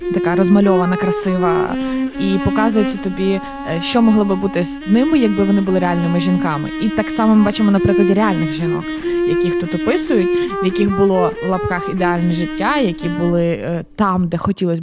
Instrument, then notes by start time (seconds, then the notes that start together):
viola
0.01 F4
0.62 F#4
0.83 G#4
1.26 F#4
1.66 C4
2.13 C#4
2.73 C4
2.95 C#4
4.81 D#4
5.66 C#4
6.49 D#4
7.34 C#4
7.52 D#4
7.76 F4
8.16 D#4
8.61 F4
8.80 D#4
9.02 F4
9.64 D#4
10.07 F4
10.48 G4
10.70 F4
10.88 G4
11.14 A4
11.36 A#4
11.54 G#4
11.76 G4
11.97 F4
12.16 D#4
12.99 D4